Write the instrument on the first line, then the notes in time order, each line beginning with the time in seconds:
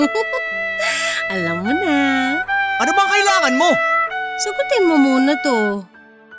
trumpet
0.00 E5
1.64 F#5
2.47 G5
3.26 E5
4.09 F#5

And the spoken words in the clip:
Alam mo na. Ano bang kailangan mo? Sagutin mo muna to.